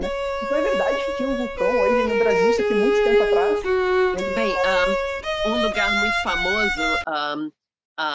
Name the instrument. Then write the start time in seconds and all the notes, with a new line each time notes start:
violin
0.02 C#5
1.57 B4
2.07 A#4
2.58 G#4
3.64 F#4
4.18 C#5
5.23 D#5
5.73 F5
6.26 F#5
6.77 F5